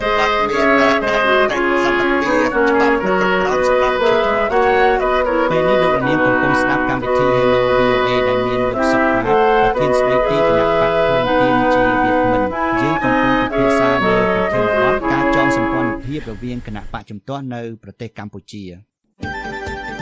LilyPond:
<<
  \new Staff \with { instrumentName = "flute" } { \time 4/4 \tempo 4 = 120 dis''4 e''4 dis''4 cis''4~ | cis''2. dis''4 | e''4 fis''4 dis''8 cis''8 dis''4 | b'2 dis''2~ |
dis''4. e''4 fis''4 dis''8~ | dis''8 e''2 fis''4.~ | fis''4 gis''2 e''4 | dis''2 cis''2 | }
  \new Staff \with { instrumentName = "oboe" } { \time 4/4 c''4 cis''4 c''4 gis'4~ | gis'4 fis'8 gis'8 ais'4 b'4~ | b'4 cis''4 b'8 ais'8 b'4 | fis'2 b'2~ |
b'4. g'4 c''4 b'8~ | b'1~ | b'4. cis''8 dis''4 cis''4~ | cis''4 c''4 gis'2 | }
  \new Staff \with { instrumentName = "clarinet" } { \time 4/4 gis'2~ gis'8 fis'8 f'4~ | f'8 dis'8 cis'4 fis'2 | gis'4 fis'4. e'8 fis'4 | dis'2 fis'2~ |
fis'4. e'4 a'4 fis'8~ | fis'8 gis'2 dis'4.~ | dis'4 e'4 dis'4 gis'4 | a'4 gis'8 fis'8 e'2 | }
  \new Staff \with { instrumentName = "bassoon" } { \time 4/4 gis4 cis'4 gis4 cis4 | cis'8 b8 ais4 fis4 b4 | ais8 gis8 ais4 b2 | b,2 b2~ |
b4. c'4 a4 b8~ | b8 e2 b4.~ | b4 e'4 c'4 cis'4 | fis4 gis4 cis2 | }
>>